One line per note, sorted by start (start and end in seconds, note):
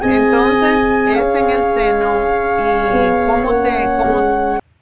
0.00 1.15 C4
0.00 3.46 G#4
0.00 1.16 D#5
0.00 1.14 G#5
1.14 2.88 C#4
1.14 4.60 C#5
1.14 3.45 F5
2.91 3.44 B3
3.44 4.02 A#3
3.44 4.60 C#4
3.44 4.60 F#5
4.05 4.60 G#3